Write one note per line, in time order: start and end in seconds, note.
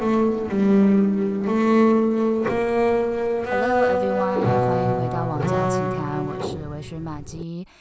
0.00 0.49 A3
0.49 1.47 G3
1.47 2.45 A3
2.48 3.45 A#3
3.45 4.43 B3
4.44 5.42 B2
5.43 6.41 F#3